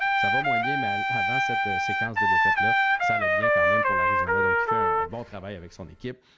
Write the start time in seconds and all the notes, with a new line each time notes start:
0.00 G5
0.44 F5
0.62 G5
2.15 A5
2.56 G5
2.99 F5
3.20 D#5
3.41 D5
3.83 C5
4.27 A#4
4.67 A4